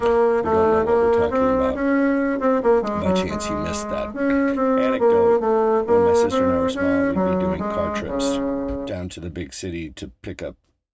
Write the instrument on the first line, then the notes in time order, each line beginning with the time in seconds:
bassoon
0.00 A#3
0.44 A3
0.85 A#3
1.29 C4
1.74 C#4
2.40 C4
2.62 A#3
2.81 G#3
3.03 F#3
3.28 G#3
4.13 C#4
4.55 C4
4.98 A#3
5.40 A3
5.86 A#3
6.29 C4
6.74 C#4
7.14 F#3
7.58 G#3
8.07 C#3